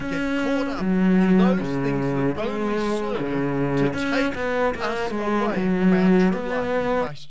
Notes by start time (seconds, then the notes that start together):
0.00 C#4
0.80 F#3
1.60 C#3
2.35 G#3
3.18 C#3
3.93 C#4
4.34 B3
4.74 A#3
5.10 G#3
5.55 F#3
6.33 B3